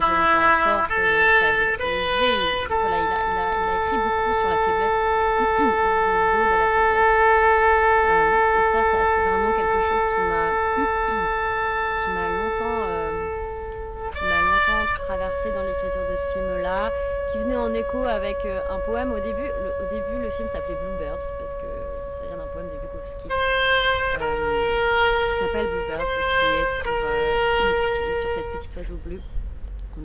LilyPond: \new Staff \with { instrumentName = "oboe" } { \time 4/4 \tempo 4 = 67 e'4 a'4 b'4 a'4~ | a'1~ | a'1~ | a'2.~ a'8. d''16~ |
d''8. cis''2.~ cis''16~ | cis''1~ | cis''2 c''4 ais'4~ | ais'4 c''4 ais'2 | }